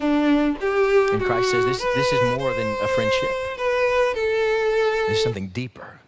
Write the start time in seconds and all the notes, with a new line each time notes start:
0.00 D4
0.60 G4
1.19 F#4
1.78 B4
2.38 C5
3.57 B4
4.14 A4